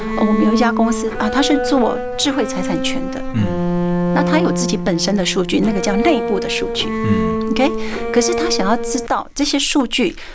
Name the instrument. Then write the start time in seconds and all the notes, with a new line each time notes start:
double bass
0.00 A3
1.13 B3
2.27 C4
3.39 F3
5.67 A#3
6.80 A3
7.95 A#3